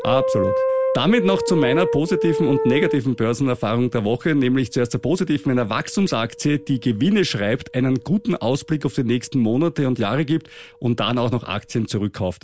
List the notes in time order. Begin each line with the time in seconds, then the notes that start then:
0.00 C5
1.04 A#4
2.05 A4
3.02 A#4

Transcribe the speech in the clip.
Absolut. Damit noch zu meiner positiven und negativen Börsenerfahrung der Woche, nämlich zuerst der positiven einer Wachstumsaktie, die Gewinne schreibt, einen guten Ausblick auf die nächsten Monate und Jahre gibt und dann auch noch Aktien zurückkauft.